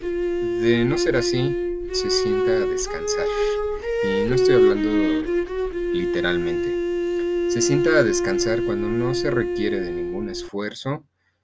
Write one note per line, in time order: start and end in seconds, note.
0.02 1.88 F4
1.88 2.84 F#4
2.85 3.80 G#4
3.82 4.29 A#4
4.29 4.74 F#4
4.74 5.22 D#4
5.25 5.46 F4
5.46 5.70 F#4
5.72 10.48 F4